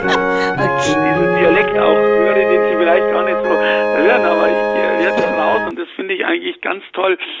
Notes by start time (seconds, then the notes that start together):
0.00 F#3 C#4 A#4 F#5
0.55 C#3 F4 C#5 G#5
0.85 D#3 F#4
1.14 F3 G#4
1.43 F#3
1.70 G#3 C5 D#5
3.43 D#4 G#5